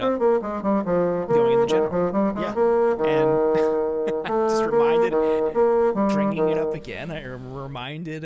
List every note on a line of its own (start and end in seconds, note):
0.00 0.18 C4
0.18 0.39 A#3
0.41 0.62 G#3
0.62 0.83 G3
0.85 1.27 F3
1.27 1.67 A#3
1.67 1.88 D#3
1.90 2.12 F3
2.12 2.33 G3
2.34 2.54 G#3
2.54 2.97 A#3
2.97 4.25 D#3
4.26 4.69 A3
4.69 5.09 A#3
5.09 5.51 D#3
5.53 5.94 A#3
5.94 6.34 G3
6.34 6.77 D#3